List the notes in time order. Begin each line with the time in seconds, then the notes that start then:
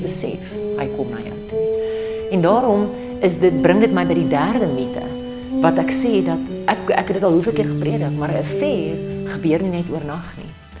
0.00 F#3
0.50 G#3
1.49 A3
2.48 B3
3.50 C4
4.50 B3
5.49 C4
6.47 F#3
7.49 D3
8.48 G3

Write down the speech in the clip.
besef hy kom na jou toe nie. En daarom is dit bring dit my by die derde mite wat ek sê dat ek ek het dit al hoeveel keer gepredik, maar 'n affair gebeur nie net oornag nie.